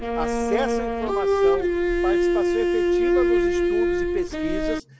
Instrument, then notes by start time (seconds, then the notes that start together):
viola
0.00 A#3
1.07 G4
1.60 F4
4.32 D#4